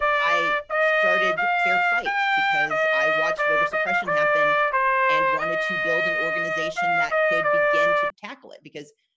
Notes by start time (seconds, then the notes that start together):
0.00 D5
0.69 D#5
1.36 F5
2.04 G5
2.69 D#5
3.37 D5
3.72 D#5
3.86 F5
4.06 D5
4.72 C5
5.38 D#5
6.75 F5
7.10 D#5
7.43 D5